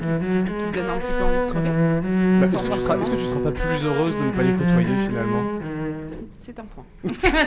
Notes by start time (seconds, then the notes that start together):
0.00 E3
0.21 F#3
0.47 G#3
0.76 A#3
1.01 B3
1.52 E3
2.02 F#3
2.52 B2
3.58 B3
3.80 A#3
4.07 G#3
4.33 F#3
4.59 F3
4.86 G3
5.09 G#3
5.60 D#3